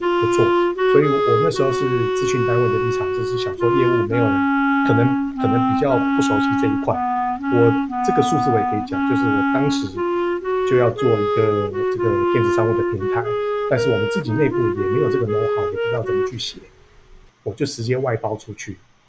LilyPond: \new Staff \with { instrumentName = "clarinet" } { \time 4/4 \tempo 4 = 118 f'4. fis'8 gis'4 fis'4~ | fis'2. f'4 | cis'2~ cis'8 c'4 cis'8~ | cis'4. b4 cis'4 b8~ |
b4. cis'2 f'8~ | f'8 fis'4 gis'4. fis'8 f'8~ | f'4. fis'8 gis'4 ais'4 | dis'8 f'8 fis'4 gis'4 ais'8 fis'8 | }